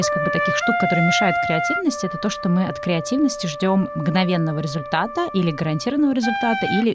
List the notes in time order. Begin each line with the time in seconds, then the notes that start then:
0.00 D5
0.60 F5
1.84 D5
6.22 G5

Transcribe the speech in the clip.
из как бы таких штук, которая мешает креативности, это то, что мы от креативности ждем мгновенного результата или гарантированного результата, или